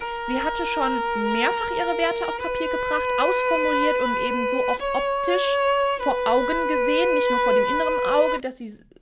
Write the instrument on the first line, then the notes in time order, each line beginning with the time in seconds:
violin
0.00 A#4
2.39 B4
4.79 C#5
5.99 B4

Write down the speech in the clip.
Sie hatte schon mehrfach ihre Werte auf Papier gebracht, ausformuliert und ebenso auch optisch vor Augen gesehen, nicht nur vor dem inneren Auge, dass sie